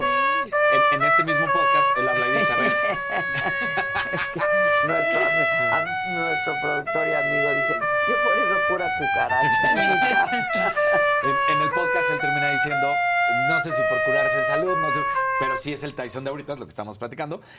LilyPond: \new Staff \with { instrumentName = "trumpet" } { \time 4/4 \tempo 4 = 123 cis''4 d''4 e''8 d''8 cis''4 | d''2 cis''2~ | cis''4 d''4 e''2 | fis''2 e''2 |
d''2 fis''8 g''8 a''4 | g''4 fis''8 e''8 d''4 cis''4 | b'4 fis''4 f''2 | dis''2 cis''4 c''4 | }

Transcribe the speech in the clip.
Sí. en, en este mismo podcast, él habla y dice, a ver, es que nuestro, nuestro productor y amigo dice, yo por eso pura cucaracha en mi casa. En, en el podcast él termina diciendo, no sé si por curarse en salud, no sé, pero sí es el Tyson de ahorita, es lo que estamos platicando.